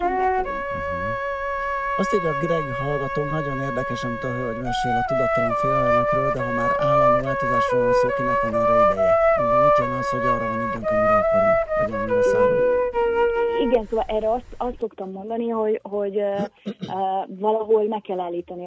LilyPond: \new Staff \with { instrumentName = "flute" } { \time 4/4 \tempo 4 = 139 fis'4 cis''2.~ | cis''1~ | cis''2~ cis''8. fis''4 e''16~ | e''8. d''2 cis''4 d''16~ |
d''8. cis''4 b'4 cis''4 d''16~ | d''8. e''4 d''4 cis''4~ cis''16~ | cis''4 dis''4 e''4 dis''8 cis''8 | b'2 ais'2 | }